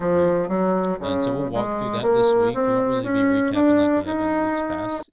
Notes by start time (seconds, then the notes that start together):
0.00 F3
0.48 F#3
0.99 C#3
1.54 G#3
2.02 A#3
2.54 C4
3.03 C#4
3.53 D4
4.05 D#4